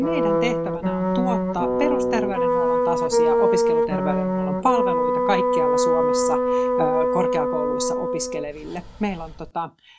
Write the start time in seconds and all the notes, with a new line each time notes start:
0.00 E3
0.81 F#3
1.56 B2
2.33 B3
3.10 A#3
3.88 F#3
4.63 B3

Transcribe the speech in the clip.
meidän tehtävänä on tuottaa perusterveydenhuollon tasoisia opiskeluterveydenhuollon palveluita kaikkialla Suomessa korkeakouluissa opiskeleville. Meillä on tota,